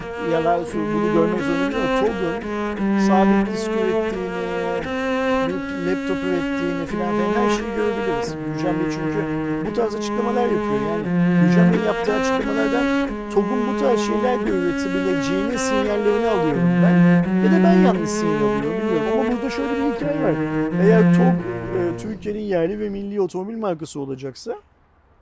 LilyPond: \new Staff \with { instrumentName = "cello" } { \time 4/4 \tempo 4 = 87 ais4 gis4 cis'8 c'8 ais8 gis8 | g4 a4 ais4 c'4 | cis'2 gis4 ais4 | dis2 gis2 |
f4 ais8 c'8 cis'4 gis4~ | gis4 cis'4. c'8 ais4 | f4 fis4 gis4 a4 | ais4 dis4 f4 ais,4 | }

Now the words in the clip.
yalan bunu görmek zorunda değiliz ama TOG'un sabit disk ürettiğini, bir laptop ürettiğini filan filan her şeyi görebiliriz. Gürcan Bey çünkü bu tarz açıklamalar yapıyor. Yani Gürcan Bey'in yaptığı açıklamalardan TOG'un bu tarz şeyler de üretebileceğinin sinyallerini alıyorum ben. Ya da ben yanlış sinyal alıyorum bilmiyorum. Ama burada şöyle bir hikaye var. Eğer TOG e, Türkiye'nin yerli ve milli otomobil markası olacaksa